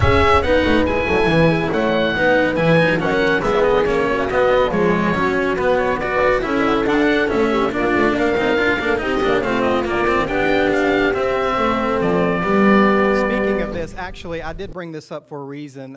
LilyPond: <<
  \new Staff \with { instrumentName = "oboe" } { \time 4/4 \tempo 4 = 140 e''4 fis''4 gis''2 | fis''2 gis''4 fis''4 | e''8 dis''8 cis''4 dis''4 cis''4~ | cis''4 b'8 cis''8 d''4 e''4 |
fis''4 e''4 d''4 f''4~ | f''4 dis''4 f''8 dis''8 d''4 | g''4 f''4 e''2 | d''1 | }
  \new Staff \with { instrumentName = "horn" } { \time 4/4 gis'4 b'4. a'8 b'8 gis'8 | cis''4 b'2 ais'4 | gis'4. fis'4. gis'4 | fis'2 b'4 a'4~ |
a'4. g'8 f'4 ais'4~ | ais'8 a'8 g'4 f'2 | g'2. a'4~ | a'4 g'2. | }
  \new Staff \with { instrumentName = "cello" } { \time 4/4 cis'4 dis'4 e'2~ | e'4 dis'4 e'8 dis'8 cis'4 | b4 cis'4 b4 gis4 | cis'4 b4 fis'4 e'4 |
d'4 cis'4 d'4. dis'8 | f'8 d'8 dis'8 d'8 c'4 ais8 c'8 | d'2 c'2~ | c'4 b2. | }
  \new Staff \with { instrumentName = "double bass" } { \time 4/4 cis'4 b8 a8 gis8 fis8 e4 | a4 b4 e4 fis4 | gis4 ais4 b4 f4 | fis4 b2 cis'4 |
d'4 a4 ais8 a8 ais8 c'8 | d'8 ais8 c'8 ais8 a4 ais4 | b2 c'4 a4 | f4 g2. | }
>>